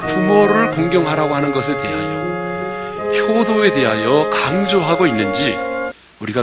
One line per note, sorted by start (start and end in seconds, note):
0.00 0.74 D#3
0.00 0.74 F#4
0.00 0.40 A#4
0.00 0.71 D#5
0.40 0.77 C5
0.71 1.84 C#3
0.71 5.19 G#4
0.71 2.96 C#5
0.71 2.94 F5
1.84 2.21 D#3
2.21 2.58 F3
2.59 2.96 F#3
2.96 4.45 G#3
2.96 4.44 C5
2.96 4.45 D#5
4.44 5.19 C#4
4.44 5.55 C#5
4.44 5.92 F5
5.19 5.92 A#3
5.19 5.92 C#4
5.56 5.92 C5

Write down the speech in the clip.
부모를 공경하라고 하는 것에 대하여 효도에 대하여 강조하고 있는지 우리가